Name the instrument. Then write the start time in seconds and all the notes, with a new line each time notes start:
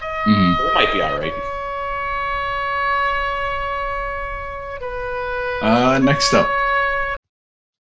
oboe
0.00 D#5
1.21 C#5
4.80 B4
6.00 C#5